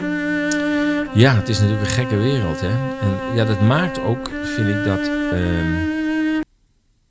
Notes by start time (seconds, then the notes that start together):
0.00 D4
1.06 C4
4.31 D4
5.38 D#4